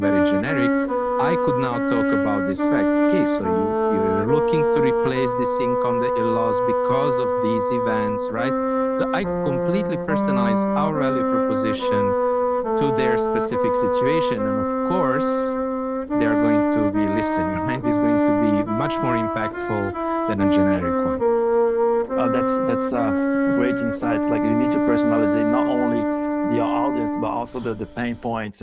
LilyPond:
\new Staff \with { instrumentName = "bassoon" } { \time 4/4 \tempo 4 = 70 d'8 cis'8 b4 cis'4 d'4 | a4 ais4 b2~ | b4.~ b16 c'4 f4 g16~ | g8. c'4 b4 a4 b16~ |
b8. c'2 d'4 dis'16~ | dis'8. d'4 e'4 f'8 e'8 d'16~ | d'16 c'8 ais4 c'4 cis'4~ cis'16 | d'1 | }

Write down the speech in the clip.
very generic I could now talk about this fact. Okay, so you you're looking to replace this income that you lost because of these events, right? So I completely personalize our value proposition to their specific situation, and of course, they are going to be listening. Right, it's going to be much more impactful than a generic one. Uh, that's that's uh, great insights. Like you need to personalize it, not only the audience, but also the, the pain points,